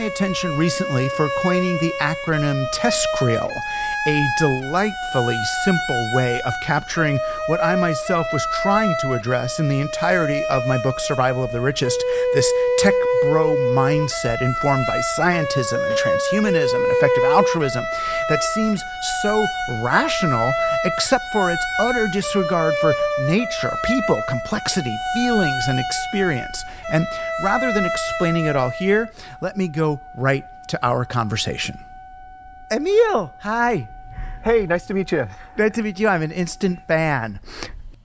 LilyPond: \new Staff \with { instrumentName = "violin" } { \time 4/4 \tempo 4 = 52 cis''2 dis''4 gis''4 | fis''2 dis''4 e''4 | dis''2~ dis''16 b'4.~ b'16~ | b'16 e''4 cis''4 b'4 e''8.~ |
e''16 fis''4 e''4 fis''4 d''8.~ | d''16 e''4 fis''2 e''8.~ | e''4~ e''16 fis''2~ fis''8.~ | fis''1 | }